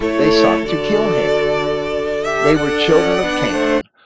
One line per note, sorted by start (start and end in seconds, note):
0.00 0.62 A3
0.00 0.64 E4
0.00 2.55 A4
0.00 0.65 C#5
0.62 2.54 D3
0.62 2.24 F#4
0.62 2.23 D5
2.23 2.56 G4
2.23 2.53 E5
2.53 2.87 D4
2.53 3.20 A4
2.53 3.51 D5
2.53 3.81 F#5
2.87 3.19 C#4
3.19 3.51 B3
3.19 3.81 D4
3.51 3.81 A3
3.51 3.81 C5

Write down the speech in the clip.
they sought to kill him. They were children of Cain,